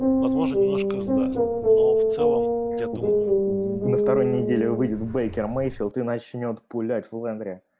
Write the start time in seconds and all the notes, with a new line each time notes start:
0.00 C4
0.53 G3
1.07 C4
1.35 A#3
1.63 A3
2.17 A#3
3.01 G#3
3.26 G3
3.80 G#3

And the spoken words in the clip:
возможно, немножко сдаст. Но в целом, я думаю... На второй неделе выйдет Бейкер Мейфилд и начнет пулять в Лендре.